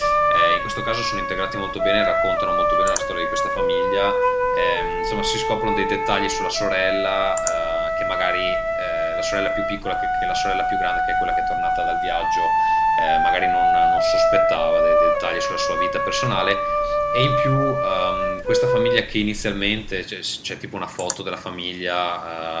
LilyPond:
\new Staff \with { instrumentName = "flute" } { \time 4/4 \tempo 4 = 101 d''4 cis''2 e''4 | d''4 cis''4 b'2 | a'2. e''4~ | e''1~ |
e''8 fis''2.~ fis''8~ | fis''8 a''4. g''8 fis''4 e''8~ | e''8 d''4 cis''2 d''8~ | d''2. b'4 | }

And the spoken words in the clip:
Eh, in questo caso sono integrati molto bene, raccontano molto bene la storia di questa famiglia. Ehm, insomma, si scoprono dei dettagli sulla sorella, eh, che magari eh, la sorella più piccola, che, che la sorella più grande, che è quella che è tornata dal viaggio, eh, magari non, non sospettava dei, dei dettagli sulla sua vita personale. E in più ehm, questa famiglia che inizialmente c'è, c'è tipo una foto della famiglia